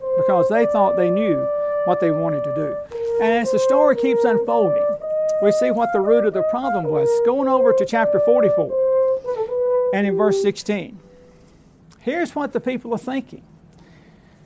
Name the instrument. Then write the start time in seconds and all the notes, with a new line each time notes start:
horn
0.00 C5
0.52 D5
2.91 A#4
3.43 C5
3.94 A#4
4.47 D5
5.00 D#5
5.80 F5
6.04 D5
6.32 D#5
6.61 F5
6.84 A#4
7.37 C5
7.92 D5
8.68 C5
9.24 B4
9.36 A4
9.47 B4
10.00 G4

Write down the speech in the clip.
because they thought they knew what they wanted to do. And as the story keeps unfolding, we see what the root of the problem was. Going over to chapter 44 and in verse 16, here's what the people are thinking.